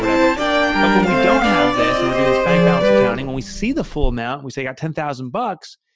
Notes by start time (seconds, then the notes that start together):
0.00 C4 E4 C5 A5
0.36 A#3 D4 D5 G5
0.73 G3 A#4
1.02 C4 C5 F5
1.10 A3
1.42 B3 D4 D5
1.74 C4 D#4 D#5
1.97 F4
2.12 G4 C5
2.44 F3 G#4 D5
2.80 G3 G4 B4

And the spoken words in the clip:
whatever. But when we don't have this and we're doing this bank balance accounting, when we see the full amount, we say I got ten thousand bucks,